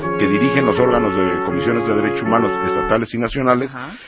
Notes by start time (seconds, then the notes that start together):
0.00 F3 C#4 G#4 C#5
0.75 F#3 A4
1.13 F#4
1.50 C#3 F4 G#4
2.23 F#3 F#4 A4